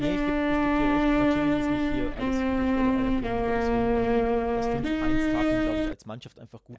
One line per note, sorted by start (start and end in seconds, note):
0.00 2.14 D4
2.18 3.23 C4
3.23 4.84 A#3
4.84 5.91 D#4